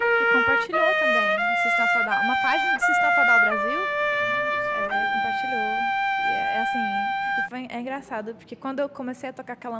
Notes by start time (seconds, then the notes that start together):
0.00 A#4
0.72 D#5
1.37 F5
2.09 G5
2.81 F5
3.49 D5
4.90 G5